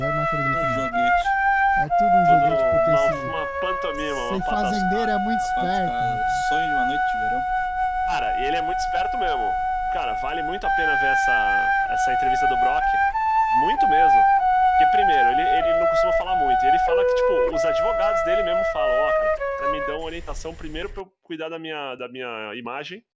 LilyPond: \new Staff \with { instrumentName = "flute" } { \time 4/4 \tempo 4 = 96 e''4. f''8 g''4 f''4 | e''4 cis''2 fis''4~ | fis''1~ | fis''1~ |
fis''4 g''2 fis''4~ | fis''8 g''8 a''4 g''4 fis''4 | g''8 fis''8 e''4 fis''4 b'4 | e''2 dis''4 cis''4 | }